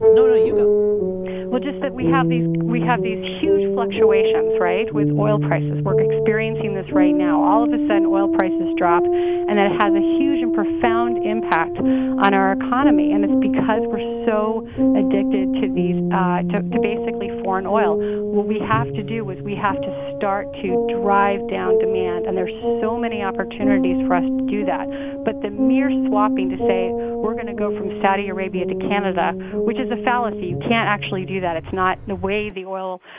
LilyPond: \new Staff \with { instrumentName = "tuba" } { \time 4/4 \tempo 4 = 61 a8 gis8 fis4 e4 fis8 g8 | a4 d4 a4 d'4 | e'4 f'4 e'4 f'4 | c'4 d'8 c'8 ais4 c'4 |
f4 ais4 gis4 cis4 | cis'4 ais4 a4 ais4 | c'4 cis'4 c'4 ais4 | gis4 fis4 gis4 cis4 | }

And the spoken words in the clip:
No, no, you go. Well, just that we have these we have these huge fluctuations, right, with oil prices. We're experiencing this right now. All of a sudden, oil prices drop, and that has a huge and profound impact on our economy. And it's because we're so addicted to these uh, to, to basically foreign oil. What we have to do is we have to start to drive down demand, and there's so many opportunities for us to do that. But the mere swapping to say we're going to go from Saudi Arabia to Canada, which is a fallacy. You can't actually do that. It's not the way the oil,